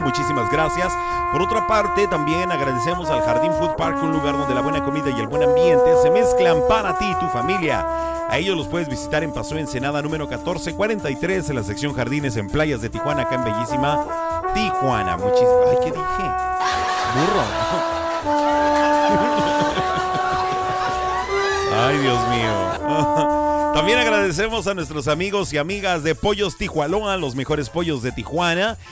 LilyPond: \new Staff \with { instrumentName = "trombone" } { \time 4/4 \tempo 4 = 79 f'1 | dis'4 cis'2 b4~ | b4 fis'4 e'4 d'4~ | d'1~ |
d'4 e'4 d'8 e'8 fis'4 | b4 fis'2 e'4 | d'2 fis'2 | g'4 fis'8 e'8 d'2 | }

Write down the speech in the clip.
Muchísimas gracias. Por otra parte, también agradecemos al Jardín Food Park, un lugar donde la buena comida y el buen ambiente se mezclan para ti y tu familia. A ellos los puedes visitar en Paso Ensenada número 1443 en la sección Jardines en Playas de Tijuana, acá en bellísima Tijuana. Muchísimas. Ay, ¿qué dije? Burro. Ay, Dios mío. También agradecemos a nuestros amigos y amigas de Pollos Tijualoa, los mejores pollos de Tijuana.